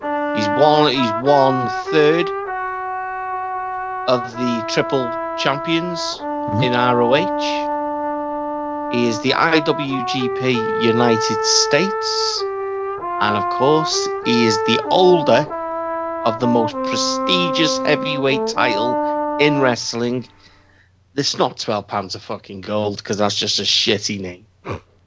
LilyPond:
\new Staff \with { instrumentName = "trombone" } { \time 4/4 \tempo 4 = 97 d'4. e'8 fis'4 g'4 | fis'2. e'4~ | e'2 d'2~ | d'2. e'4 |
fis'8 g'8 a'2. | g'4 f'4. g'8 a'4 | d'4 e'4. d'8 c'4~ | c'4. a8 d'2 | }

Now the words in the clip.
He's won. He's won third of the triple champions Mhm. in ROH. He is the IWGP United States, and of course, he is the older of the most prestigious heavyweight title in wrestling. It's not 12 pounds of fucking gold because that's just a shitty name.